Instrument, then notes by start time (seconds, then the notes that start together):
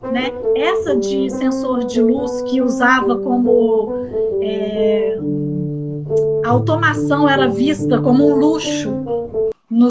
tuba
0.03 C4
0.21 B3
0.42 A3
0.86 G3
1.31 C4
1.73 B3
1.93 A3
2.17 B3
2.58 C4
3.00 G3
3.44 A3
3.86 B3
4.11 A3
4.30 G3
4.75 A3
5.18 D3
6.08 A3
6.49 A2
6.93 D3
7.34 G3
7.78 D3
8.18 A3
8.64 D4
8.85 C4
9.06 A#3
9.32 A3